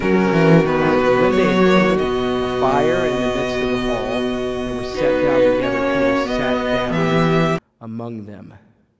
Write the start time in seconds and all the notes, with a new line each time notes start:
0.00 F#3 C#4 F#4 A#4
0.32 E3
0.64 D#3 B3 B4
0.98 B2
1.31 F#3 C#5
1.65 A#3
1.98 B2 B3 D#5
4.94 B3 D#4 B4
5.59 A#3 C#4 C#5
6.24 B3 D#5
6.90 E3 G4 E5